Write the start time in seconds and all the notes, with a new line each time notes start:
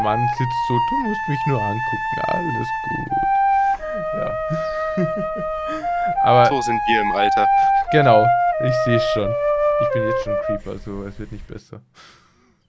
0.00 G#5
0.35 A#5
1.03 A5
3.09 G5
3.79 D#5
5.80 F5
6.15 G5
6.48 G#5
7.17 G5
7.86 F5
8.52 D#5
9.22 D5
9.90 C5
10.25 D5
10.41 D#5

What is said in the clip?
Mann sitzt so, du musst mich nur angucken, alles gut. Ja. Aber So sind wir im Alter. Genau, ich sehe es schon. Ich bin jetzt schon Creeper, so es wird nicht besser.